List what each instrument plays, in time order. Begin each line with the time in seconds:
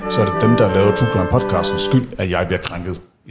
0.00 cello F#3, trombone D4, clarinet A4, oboe D5
0.33 cello E3, clarinet G4
0.65 cello F#3, clarinet A4, oboe C5
1.00 cello D3
1.32 cello G3, clarinet G4, oboe B4